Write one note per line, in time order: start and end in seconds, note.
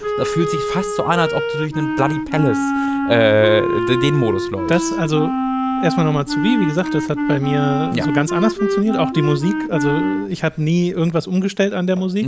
0.00 1.11 G#4
1.11 1.68 A#4
1.69 2.26 D#4
2.26 3.39 C#4
3.39 4.53 F4
4.53 5.10 E4
5.10 6.24 C4
6.25 6.78 D4
6.78 7.07 D#4
7.14 7.39 D4
7.39 7.96 C4
7.97 8.25 D4
8.25 8.54 F4
8.55 8.84 G4
8.84 9.12 C4
9.12 9.38 F4
9.38 9.67 D#4
9.70 10.27 D4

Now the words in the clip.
Da fühlt sich fast so an, als ob du durch einen Bloody Palace äh, den Modus läufst. Das, also, erstmal nochmal zu wie. Wie gesagt, das hat bei mir Ja. so ganz anders funktioniert. Auch die Musik. Also ich habe nie irgendwas umgestellt an der Musik.